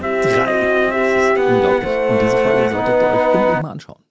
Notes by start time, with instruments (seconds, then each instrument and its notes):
0.00 cello C4, trombone E4, horn G4, trumpet E5
0.46 horn F#4, trumpet D#5
0.91 horn G4, trumpet E5
1.35 cello B3, trumpet F#5
1.82 cello A3, horn C5
2.71 cello B3, trombone D#4, horn B4